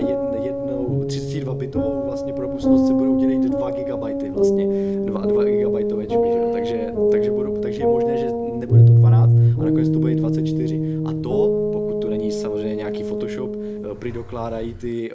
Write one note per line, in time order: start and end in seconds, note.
0.00 0.87 C#4
0.87 1.74 C#3
1.75 2.62 C#4
2.63 3.48 C4
3.48 4.35 C#4
4.35 5.21 G3
5.21 6.08 G#3
6.09 6.94 A#3
6.94 7.80 G#3
7.80 8.67 A#3
8.70 9.57 A#2
9.57 11.29 D#3
11.29 13.90 G#3